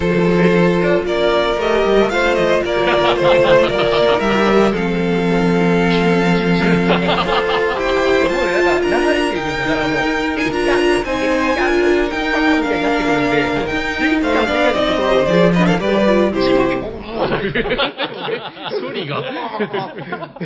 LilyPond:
<<
  \new Staff \with { instrumentName = "violin" } { \time 4/4 \tempo 4 = 114 c''2 d''4 dis''4 | f''8 dis''8 d''4 c''4 d''4 | e''4 f''2.~ | f''2~ f''8. g''4 a''16~ |
a''8. ais''4 g''2 gis''16 | ais''4 gis''2 g''4 | f''2 g''4 f''4 | dis''4 d''8 dis''16 f''16 d''4 c''4 | }
  \new Staff \with { instrumentName = "violin" } { \time 4/4 a'2 ais'2 | c''4 ais'4 c''4 ais'4~ | ais'4 a'2.~ | a'4.~ a'16 c''2~ c''16~ |
c''8. ais'2.~ ais'16~ | ais'4 c''4 ais'2~ | ais'2. c''8 d''8~ | d''8 c''4 b'16 a'16 b'4 g'4 | }
  \new Staff \with { instrumentName = "viola" } { \time 4/4 f'2. g'4 | f'1 | g'4 c'2.~ | c'4.~ c'16 a'4 g'4 f'16~ |
f'4.~ f'16 dis'2~ dis'16 | f'4 dis'4 f'4 dis'4 | d'2 dis'4. d'8 | dis'8 g'8 gis'8 d'8 g'8 f'8 e'4 | }
  \new Staff \with { instrumentName = "cello" } { \time 4/4 f2 ais4 a8 g8 | a4 ais4 a4 ais4 | g4 f2.~ | f4.~ f16 f'4 e'4 f'16~ |
f'8. d'4 dis'2~ dis'16 | d'4 c'4 d'4 dis'4 | ais2 dis'4 a8 b8 | c'4 f4 g4 c4 | }
>>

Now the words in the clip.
もうレリッカーズマシンになって、渋みとかの注文が来ると、急にギクシャクする。いやもうね、なんか流れていくんですよ。だからもう、レリッカーズ、レリッカーズ、ピッポパパみたいになってくるんで、はいはいレリッカーズ以外の言葉を入力されると、渋み処理が。